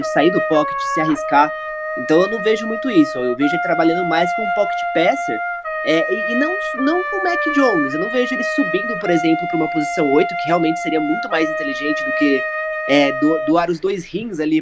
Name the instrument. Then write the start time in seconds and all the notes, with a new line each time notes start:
trumpet
0.00 D#5
0.54 C#5
1.15 D#5
3.40 F5
5.63 D#5
6.76 D5
7.89 D#5
9.04 F5
11.30 D#5